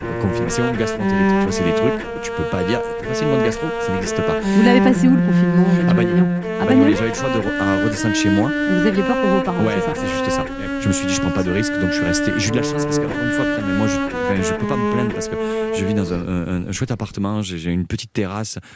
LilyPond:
\new Staff \with { instrumentName = "cello" } { \time 4/4 \tempo 4 = 119 ais,4 ais8 a8 g4 a4 | ais2 a4 ais4 | a8. g4 f2~ f16~ | f8. a4 ais8 c'8 d'4 dis'16~ |
dis'8. d'4 c'4 ais4 c'16~ | c'8. cis'2 d'4~ d'16~ | d'8. d4~ d16 d'4 cis'4 | b8 a8 gis4 a2 | }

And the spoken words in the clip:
Euh, Confinement, c'est comme gastroentérite. Tu vois, c'est des trucs, tu peux pas dire, t'as passé une bonne gastro, ça n'existe pas. Vous l'avez passé où le confinement, Mathieu À Bagnolet. À Bagnolet, Bagnolet J'avais le choix de re- à redescendre chez moi. Et vous aviez peur pour vos parents, Ouais, c'est ça c'est juste ça. Je me suis dit, je prends pas de risque, donc je suis resté. Et J'ai eu de la chance parce qu'encore une fois, putain, mais moi, je, enfin, je peux pas me plaindre parce que je vis dans un, un- un chouette appartement, j'ai j'ai une petite terrasse